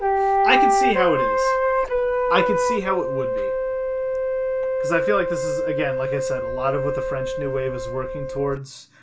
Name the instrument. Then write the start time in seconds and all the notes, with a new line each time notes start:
flute
0.00 G4
0.94 C5
1.88 B4
2.78 C5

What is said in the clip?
I can see how it is. I could see how it would be. Because I feel like this is again, like I said, a lot of what the French New Wave is working towards.